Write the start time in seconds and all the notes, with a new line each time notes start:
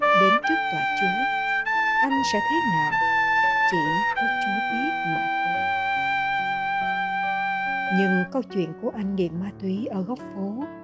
0.01 D5
0.42 G5
1.65 A5
2.09 A#5
2.91 A5
3.72 A#5
4.15 G5